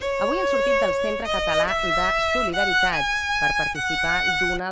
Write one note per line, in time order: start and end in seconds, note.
0.00 1.24 C#5
1.24 1.66 D#5
1.68 2.51 E5
2.53 2.92 F#5
2.92 3.75 G#5
3.75 4.58 F#5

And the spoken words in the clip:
Avui han sortit del Centre Català de Solidaritat per participar d'una